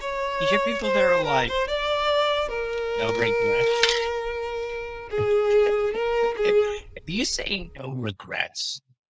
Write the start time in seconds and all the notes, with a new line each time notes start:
0.00 C#5
0.82 C5
1.23 A#4
1.48 C5
1.67 D5
2.48 A#4
5.10 G#4
5.93 A#4
6.37 G#4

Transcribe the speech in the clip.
you hear people that are like no regrets. if if you say no regrets,